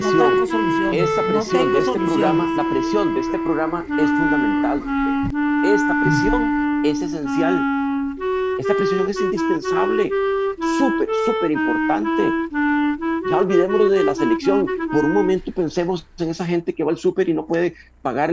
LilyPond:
\new Staff \with { instrumentName = "clarinet" } { \time 4/4 \tempo 4 = 125 fis'4 e'4 a'4 fis'4 | e'1 | d'2 cis'4 d'4~ | d'2. cis'4~ |
cis'4 fis'4 g'4 fis'8 e'8 | fis'4 g'4 e'4 a'4 | dis'4 e'4 d'4 e'8 fis'8 | g'8 fis'8 g'8 e'8 cis'8 fis'16 e'16 dis'4 | }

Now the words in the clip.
no tengo soluciones. Esta presión de este programa, la presión de este programa es fundamental. Esta presión es esencial. Esta presión es indispensable, súper, súper importante. Ya olvidémonos de la selección. Por un momento pensemos en esa gente que va al súper y no puede pagar